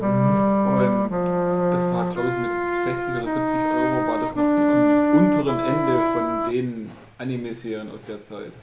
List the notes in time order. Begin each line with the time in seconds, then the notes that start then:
0.00 G3
1.10 F3
2.14 F4
3.24 D#4
4.35 D4
5.46 E4